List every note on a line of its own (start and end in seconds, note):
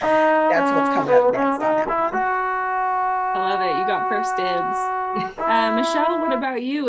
0.02 0.55 D#4
0.55 1.07 C#4
1.07 1.33 B3
1.34 1.60 C#4
1.60 1.87 D#4
1.88 2.12 E4
2.12 5.34 F#4
5.38 6.43 E4